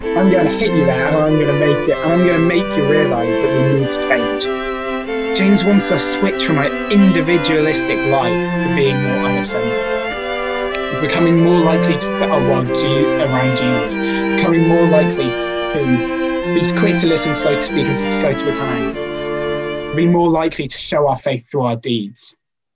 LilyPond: <<
  \new Staff \with { instrumentName = "violin" } { \time 4/4 \tempo 4 = 95 a'4 c''4 d''4 e''4 | d''4 c''4 d''4 e''4 | f''2 e''4. f''8 | g''4 a''4 g''4 f''4~ |
f''4 e''4 d''2 | c''4 f''4 g''4 a''4 | g''2 a''8 g''8 f''4 | g''8 f''8 e''4 d''2 | }
  \new Staff \with { instrumentName = "violin" } { \time 4/4 e'4 a'4 b'4 c''4 | b'4 a'4 g'2 | a'4 g'2 c''8 b'8 | c''2 b'4 c''4 |
d''4. c''4. b'4 | g'4 c''4 ais'4 a'4 | d''4 c''2 d''8 c''8 | ais'4 e'8 f'16 g'16 f'2 | }
  \new Staff \with { instrumentName = "viola" } { \time 4/4 c'2 f'4 g'4~ | g'8 f'8 e'4 d'4 c'4~ | c'4 d'4 c'8 b8 c'8 d'8 | e'4 f'8 e'8 d'4 a'4 |
g'4. a'16 ais'16 a'4 g'8 f'8 | e'4 c'8 d'8 e'4 f'4~ | f'4 e'4 f'8 e'8 d'4 | e'8 d'8 cis'4 a2 | }
  \new Staff \with { instrumentName = "cello" } { \time 4/4 a8 g8 f8 e8 d4 c4 | g4 a4 b4 c'4 | a4 b4 c'2 | c4 f4 g4 a4 |
b4 c'4 f4 g4 | c4 a4 g4 f4 | ais4 c'4 f4 ais8 a8 | g4 a4 d2 | }
>>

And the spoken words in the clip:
I'm going to hit you there, and I'm going to make it, and I'm going to make you realize that we need to change." James wants us to switch from an individualistic life to being more other centered, becoming more likely to fit our world G- around Jesus, becoming more likely to be quick to listen, slow to speak, and slow to become angry, to be more likely to show our faith through our deeds,